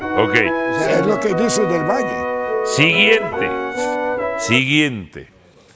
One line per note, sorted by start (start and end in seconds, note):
0.00 0.43 D#4
0.00 0.42 F#4
0.00 0.86 B4
0.00 0.43 F#5
0.42 0.85 E4
0.42 0.86 E4
0.42 0.85 G#5
0.85 1.29 A#3
0.85 1.29 C#4
0.85 1.28 C#5
0.85 1.07 F#5
1.07 1.28 E5
1.28 2.47 B3
1.28 2.90 F#4
1.28 3.31 B4
1.28 2.91 D#5
2.47 2.87 A3
2.87 3.30 G#3
2.87 3.20 B3
2.87 3.32 E5
3.20 3.31 E4
3.31 3.74 A#3
3.31 3.75 C#4
3.31 3.74 F#4
3.31 4.18 F#5
3.74 4.16 B3
3.74 4.17 D4
3.74 4.38 B4
4.16 4.58 C#4
4.16 4.59 E4
4.16 4.59 E5
4.41 4.59 A#4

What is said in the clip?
Ok. O sea, es lo que dice del Valle. Siguiente. Siguiente.